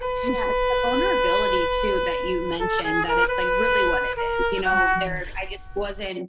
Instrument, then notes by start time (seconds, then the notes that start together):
oboe
0.00 B4
2.59 A4
2.83 G#4
3.08 A#4
3.27 B4
4.16 A#4
4.63 F#4